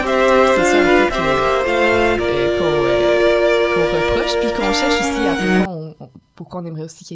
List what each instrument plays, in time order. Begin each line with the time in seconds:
0.00 cello C4, viola G4, violin C5 E5
0.54 cello D4, viola F4, violin F5
0.84 violin B4
1.10 cello C4, viola G4, violin C5 E5
1.39 cello A#3
1.63 cello A3, viola F4, violin F5
2.17 cello A#3, violin A#4 D5
4.59 viola D4, violin F5
4.99 viola C#4
5.14 violin F#5
5.38 cello F#3, viola D#4